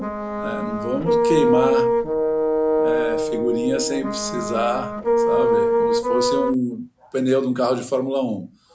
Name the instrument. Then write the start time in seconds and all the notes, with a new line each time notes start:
bassoon
0.00 G#3
1.05 A#3
2.04 D#3
4.02 G#3
5.04 A#3
6.02 B3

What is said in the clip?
Né? Não vamos queimar é, figurinha sem precisar, sabe? Como se fosse um pneu de um carro de Fórmula 1.